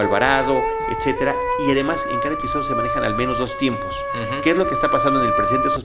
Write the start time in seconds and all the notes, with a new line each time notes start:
0.00 A4
1.15 B4
1.75 C#5
2.29 D5
3.47 C#5
4.62 D5